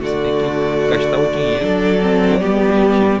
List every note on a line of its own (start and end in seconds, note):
0.00 1.61 D3
0.00 1.59 A3
0.00 1.60 F#4
0.00 3.20 D5
1.59 2.41 F#3
1.59 1.99 D4
1.59 2.40 A4
2.02 2.40 C4
2.40 3.20 G3
2.40 3.20 B3
2.40 3.20 G4